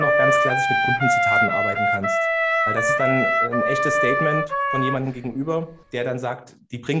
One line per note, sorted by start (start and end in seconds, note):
0.00 0.49 D5
0.49 0.99 G5
0.99 1.49 F5
1.49 1.74 E5
1.75 2.00 F5
2.02 2.75 E5
2.75 2.99 D5
2.99 3.49 E5
3.52 4.49 D5
4.49 4.99 C#5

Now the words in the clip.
noch ganz klassisch mit Kundenzitaten arbeiten kannst. Weil das ist dann ein echtes Statement von jemandem gegenüber, der dann sagt, die bringen